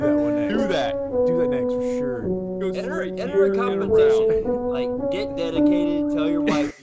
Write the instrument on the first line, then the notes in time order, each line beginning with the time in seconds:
tuba
0.00 D4
0.56 C#4
1.11 B3
2.23 F#3
3.32 G3
3.88 A3
4.44 B3
4.98 C#4
5.55 D4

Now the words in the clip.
do that one next. Do that. Do that next for sure. Go enter, straight enter here a competition. like get dedicated. Tell your wife